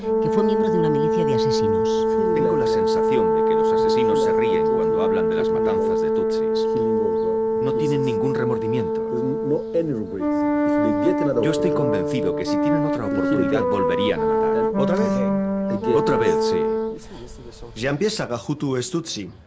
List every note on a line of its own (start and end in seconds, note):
0.00 10.17 A3
10.17 11.31 D4
11.31 12.44 D3
12.44 13.00 D4
13.00 13.55 C#4
13.55 14.12 B3
14.15 14.71 A3
14.72 15.80 G3
15.80 16.93 A3